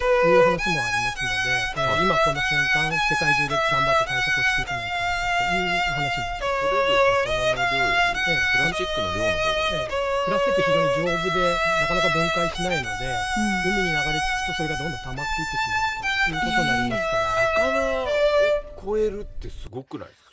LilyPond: \new Staff \with { instrumentName = "violin" } { \time 4/4 \tempo 4 = 103 b'4 gis''4 fis''4 e''4 | fis''4 gis''4 e''4 fis''4 | f''2. cis''4~ | cis''8 dis''8 f''4 fis''4 dis''4~ |
dis''4 cis''2 e''4~ | e''4. fis''16 g''16 fis''2~ | fis''2 a''4. g''8 | fis''4 e''2 d''4 | }